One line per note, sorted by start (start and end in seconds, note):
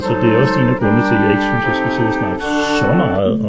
0.00 0.80 F#3
0.00 0.77 D#4
0.00 0.80 A4
0.00 0.78 C5
0.77 1.60 G3
0.77 1.57 D4
0.77 2.39 G4
0.77 1.18 A#4
1.18 3.18 A4
1.61 2.41 C3
1.61 2.39 D#4
2.39 3.20 D3
2.39 2.78 D4
2.39 3.19 F#4
2.78 3.18 C4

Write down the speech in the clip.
Så det er også en af grundene til, at jeg ikke synes, jeg skal sidde og snakke så meget mm-hmm.